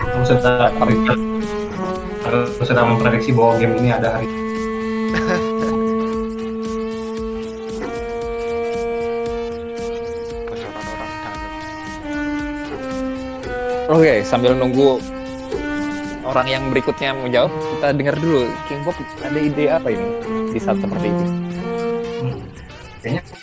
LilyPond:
\new Staff \with { instrumentName = "double bass" } { \time 4/4 \tempo 4 = 86 b4 a4 gis8 fis8 gis4 | a4 b4 a2~ | a2.~ a16 ais8.~ | ais2.~ ais16 dis'8.~ |
dis'4~ dis'16 d'4 c'4 b8.~ | b16 c'2 d'4 dis'8.~ | dis'4 dis4 dis'4. d'8 | c'8 ais8 a8 g8 f4 ais4 | }